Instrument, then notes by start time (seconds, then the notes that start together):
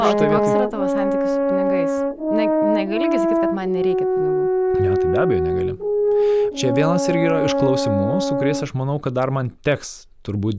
horn
0.00 G#3
0.71 C#4
2.18 D#4
2.86 E4
3.61 F#4
5.80 G#4
6.51 C#4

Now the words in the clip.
O tai koks vietoj... yra tavo santykis su pinigais? Ne, negali sakyti, kad man nereikia pinigų. Ne, tai be abejo negali. Čia vienas irgi yra iš klausimų, su kuriais aš manau, kad dar man teks turbūt